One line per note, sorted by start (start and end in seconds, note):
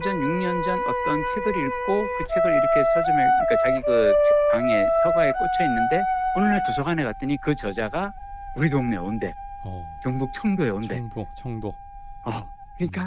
0.00 2.28 B4
2.28 3.04 E5
3.04 3.40 F#5
3.40 3.78 E5
3.82 4.57 D5
4.57 5.33 E5
5.33 6.81 F#5
6.81 12.89 G5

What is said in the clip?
전, 6년 전 어떤 책을 읽고 그 책을 이렇게 서점에, 그러니까 자기 그책 방에 서가에 꽂혀 있는데 어느 날 도서관에 갔더니 그 저자가 우리 동네에 온대. 어. 경북 청도에 온대. 청도, 청도. 어. 그러니까